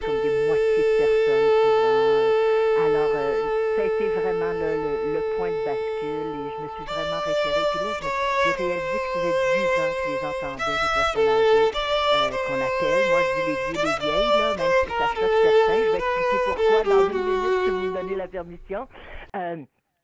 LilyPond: \new Staff \with { instrumentName = "violin" } { \time 4/4 \tempo 4 = 105 a'1~ | a'1~ | a'1 | d''2 cis''4 c''4~ |
c''2~ c''8 e''4 a'8~ | a'8 d''4 c''2~ c''8 | d''16 e''16 d''4 c''8 ais'8 a'4. | b'4 a'8 g'8 fis'2 | }